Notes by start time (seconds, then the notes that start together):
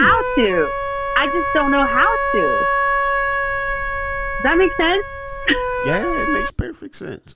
0.00 B4
0.48 C#5
5.50 B4
6.00 C#5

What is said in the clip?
how to. I just don't know how to. Does that make sense? yeah, it makes perfect sense.